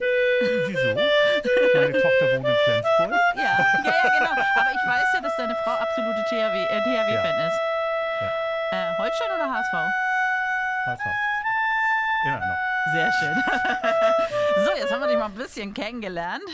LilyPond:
\new Staff \with { instrumentName = "clarinet" } { \time 4/4 \tempo 4 = 126 b'4. c''8 d''4 b'4 | c''4 d''4 e''8 f''8 g''4 | fis''4 g''4 fis''4 e''4~ | e''1~ |
e''1 | fis''2. gis''4 | a''2 fis''2~ | fis''4 e''4 d''4 cis''8 d''8 | }